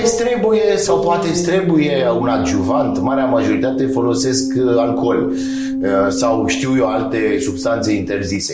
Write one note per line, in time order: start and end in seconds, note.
0.00 0.40 A#3
0.40 0.84 A3
0.85 1.29 G3
1.30 2.17 F3
2.17 8.35 C4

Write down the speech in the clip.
îți trebuie sau poate îți trebuie un adjuvant. Marea majoritate folosesc uh, alcool uh, sau știu eu alte substanțe interzise.